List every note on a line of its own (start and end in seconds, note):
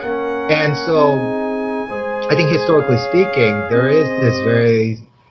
0.00 0.93 A#3
0.00 0.95 C#4
0.00 0.94 A#4
0.00 0.92 F#5
0.93 1.86 C4
0.93 1.87 D#4
0.93 1.88 G#4
0.93 2.79 G#5
1.88 2.80 G#3
1.88 4.18 G#4
1.88 2.77 C5
2.77 3.71 C#4
2.77 3.70 C#5
2.77 3.70 F5
3.70 4.62 C4
3.70 4.62 C5
3.70 4.62 D#5
4.18 4.62 G4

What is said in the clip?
And so I think historically speaking, there is this very